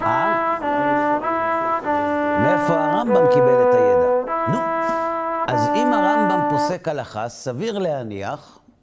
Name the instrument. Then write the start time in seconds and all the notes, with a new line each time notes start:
trombone
0.00 E4
0.61 D4
1.21 E4
1.83 D4
3.06 B3
4.26 E4
5.49 D4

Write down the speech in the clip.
אה? אם לא היו ספרים, מאיפה הוא קיבל את כל הידע? מאיפה הרמב"ם קיבל את הידע? נו, אז אם הרמב"ם פוסק הלכה, סביר להניח